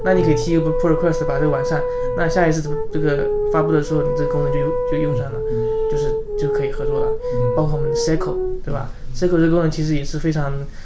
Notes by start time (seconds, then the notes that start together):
0.00 A4
0.47 B4
2.64 A4
2.89 G#4
3.83 B4
5.29 A4
6.25 G#4
6.73 A4
7.19 B4
7.69 A#4
8.14 F#4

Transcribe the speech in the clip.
那你可以提一个 pull request 把这个完善，那下一次这个发布的时候，你这个功能就用就用上了，嗯。就是就可以合作了，嗯。包括我们的 SQL，对吧？SQL 这个功能其实也是非常